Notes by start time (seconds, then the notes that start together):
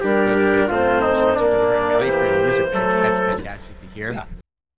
0.00 G3 D4 G4 A#4
0.67 A3 C4 F4 C5
1.01 D#4
1.35 A#3 D4 D5
2.00 E3 G4 C5
2.71 F#3 A3 A4